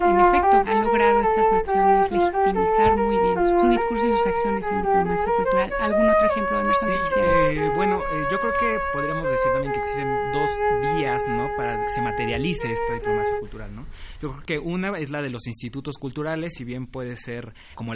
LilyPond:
\new Staff \with { instrumentName = "flute" } { \time 4/4 \tempo 4 = 143 f'4 g'8 a'8 ais'4 a'4 | g'4 f'8 g'8 a'4 ais'4 | f'4 ais'2 gis'8 g'8 | gis'8 ais'8 c''8 cis''8 dis''4 cis''4~ |
cis''4 c''4 gis'4 cis''4~ | cis''2 c''4 gis'4~ | gis'1~ | gis'2 ais'4 gis'4 | }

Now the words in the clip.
En efecto, han logrado estas naciones legitimizar muy bien su, discurso y sus acciones en diplomacia cultural. ¿Algún otro ejemplo, Emerson, sí, eh, bueno, eh, yo creo que podríamos decir también que existen dos vías, ¿no? Para que se materialice esta diplomacia cultural, ¿no? Yo creo que una es la de los institutos culturales, si bien puede ser como